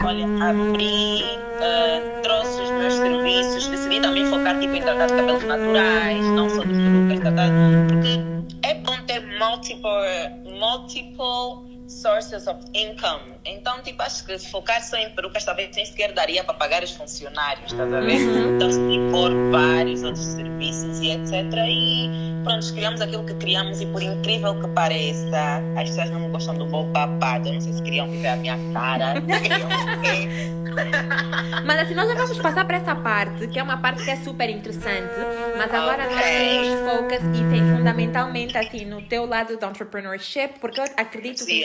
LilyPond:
\new Staff \with { instrumentName = "cello" } { \time 4/4 \tempo 4 = 50 gis4 ais4 b4 cis'4 | b8 a8 gis8 fis8 e4 b4~ | b1~ | b2~ b8. b,4~ b,16~ |
b,8. e2.~ e16~ | e1~ | e1~ | e4 ais4 b4 e4 | }